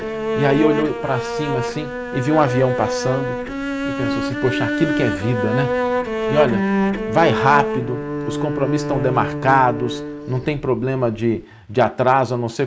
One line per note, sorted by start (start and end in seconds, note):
0.00 0.85 A3
0.85 1.72 A#3
1.72 3.46 B3
3.47 4.32 C#4
4.32 5.19 D4
5.20 6.05 B3
6.05 6.49 A3
6.50 6.93 G3
6.95 7.81 A3
7.81 10.42 D3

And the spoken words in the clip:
E aí olhou para cima assim e viu um avião passando e pensou assim: "Poxa, aquilo que é vida, né?" Porque olha, vai rápido, os compromissos estão demarcados, não tem problema de, de atraso, a não ser